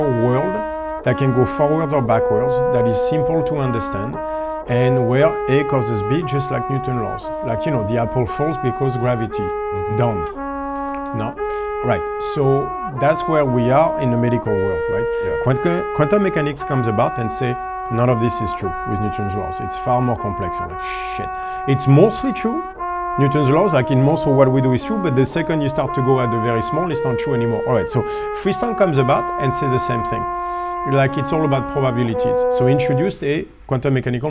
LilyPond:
\new Staff \with { instrumentName = "trombone" } { \time 4/4 \tempo 4 = 58 dis'4 cis'4 b4. cis'8 | dis'8 b8 gis'4 fis'4 dis'4 | fis'4 gis'4 cis'4 gis'4 | fis'8 f'8 dis'4 ais'4 gis'4 |
fis'4. f'8 fis'4. f'8 | fis'2 f'4 dis'4 | cis'8 dis'8 f'4 ais'4 gis'8 fis'8 | f'2 cis'4 b4 | }